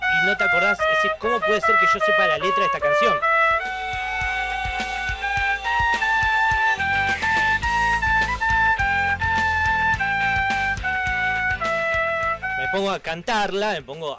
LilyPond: \new Staff \with { instrumentName = "trumpet" } { \time 4/4 \tempo 4 = 150 fis''4 f''4 dis''4 cis''8 dis''8 | e''4 dis''4 cis''4 d''4 | e''4 fis''2.~ | fis''4 g''4 ais''4 a''4~ |
a''4 g''4 a''4 ais''4 | a''8. b''16 a''4 g''4 a''4~ | a''4 g''2 fis''4~ | fis''4 e''2 fis''4 | }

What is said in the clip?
y no te acordás, decís, ¿cómo puede ser que yo sepa la letra de esta canción? Me pongo a cantarla, me pongo